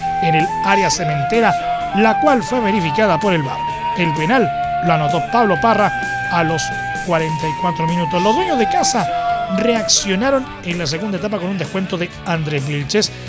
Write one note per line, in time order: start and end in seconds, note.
0.00 0.47 G5
0.47 0.95 A5
0.96 1.90 F5
1.90 2.38 G5
2.38 3.34 A5
3.34 4.30 A#5
4.32 5.27 F5
5.27 7.07 G5
7.08 8.02 A#5
8.02 8.47 A5
8.47 8.95 G5
8.98 9.46 F5
9.46 9.94 E5